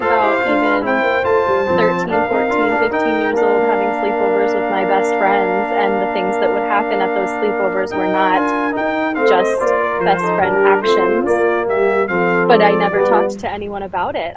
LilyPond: <<
  \new Staff \with { instrumentName = "trumpet" } { \time 4/4 \tempo 4 = 144 f''2 g''4 a''4~ | a''4 f''2 g''4 | f''1~ | f''1~ |
f''2. g''4 | gis''4 g''4 f''8 dis''8 d''4 | c''4 ais'4 c''4 d''4 | e''4 f''4 d''2 | }
  \new Staff \with { instrumentName = "horn" } { \time 4/4 c''4. b'8 c''2~ | c''4 ais'2.~ | ais'1~ | ais'1~ |
ais'1~ | ais'2 c''4. ais'8~ | ais'8 a'8 g'4 f'2 | g'4 a'2 g'8 f'8 | }
  \new Staff \with { instrumentName = "trombone" } { \time 4/4 a'8 g'8 f'4 e'4 f'4 | c'4 d'8 dis'8 f'8 d'8 dis'4 | d'1~ | d'1~ |
d'2. dis'4 | f'4 dis'4 c'4 f'4~ | f'8 dis'8 d'4 c'4 ais4~ | ais4 c'2 b4 | }
  \new Staff \with { instrumentName = "tuba" } { \time 4/4 f'8 e'8 d'4 c'8 ais8 a8 g8 | f4 ais8 c'8 d'8 ais8 dis'4 | ais1~ | ais1~ |
ais2. dis'4 | d'4 dis'4 a4 ais4 | f4 g4 a4 ais4 | g4 f2 g4 | }
>>